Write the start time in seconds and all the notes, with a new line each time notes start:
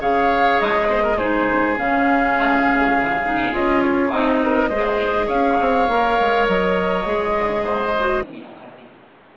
0.00 C#3 G#4 C#5 F5
0.59 G#3 D#5
0.89 C5
1.03 A#4
1.17 D#4 G#4 C5
1.76 C#3 C#4 F5
3.23 D#4
3.51 C#4 F4 D#5
3.81 C#5
4.11 C4 D#4 D#5
4.43 A#4
4.69 G#3 G#4 C5
5.26 C#4 C#5 F5
5.60 C4
5.88 A#3 A#4
6.19 G#3
6.47 F#3 D#5
7.05 G#3 G#4
7.64 C5
7.99 F#4